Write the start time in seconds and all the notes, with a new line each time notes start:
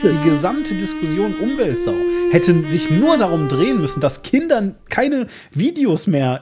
0.00 D4
0.43 D#4
1.69 F4
2.62 D#4
3.03 D4
3.25 G4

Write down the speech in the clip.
die gesamte Diskussion Umweltsau hätte sich nur darum drehen müssen, dass Kinder keine Videos mehr